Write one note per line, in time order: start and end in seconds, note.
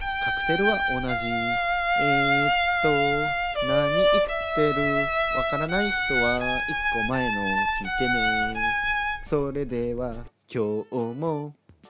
0.00 1.07 G5
1.07 3.55 F5
3.55 4.26 D5
4.28 5.68 E5
5.68 6.39 F#5
6.40 7.11 G#5
7.12 7.83 A5
7.83 8.54 F#5
8.54 9.25 G#5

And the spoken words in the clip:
カクテルは同じ。えー、っと何言っててる。わからない人は一個前の聞いてね。それでは今日も